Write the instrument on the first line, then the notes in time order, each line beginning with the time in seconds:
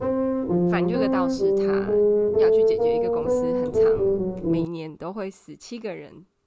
tuba
0.00 C4
0.48 F3
0.93 C4
1.38 G3
1.86 G#3
2.33 A3
2.77 A#3
3.24 B3
3.73 A3
3.97 G3
4.17 F#3
4.43 E3